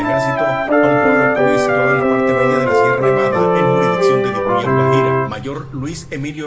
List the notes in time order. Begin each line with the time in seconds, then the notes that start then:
0.00 C#4 E4 E5 A5
0.36 G5
0.67 D4 A4 D5 F5
1.02 C4
1.35 B3 G4 G5
1.68 F5
2.00 C4 C5 E5
2.35 B3
2.65 A3 F4 F5
2.99 G3 G4 E5
3.31 F3 A4 D5
3.96 G3 G4
4.33 B4
4.47 F4
4.63 C3 E4 G4 C5